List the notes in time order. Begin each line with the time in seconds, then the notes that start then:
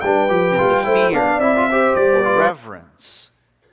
0.00 G3 D4 B4 G5
0.28 F3 G4
0.58 G3 F4
0.84 A3 E4 C5
1.12 B3 D4 D5 F5
1.38 C4 E4 E5
1.56 F4
1.70 G4 C5
1.95 G3 D5
2.23 F4 B4